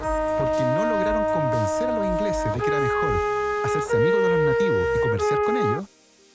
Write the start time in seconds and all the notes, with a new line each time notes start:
0.00 D#4
2.58 G#4
3.88 A#4
5.18 G#4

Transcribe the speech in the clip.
Porque no lograron convencer a los ingleses de que era mejor hacerse amigos de los nativos y comerciar con ellos